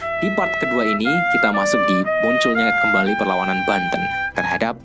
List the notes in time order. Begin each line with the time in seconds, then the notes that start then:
0.00 E5
1.04 F5
1.53 D5
2.04 D#5
2.54 F5
3.05 G5
4.34 G#5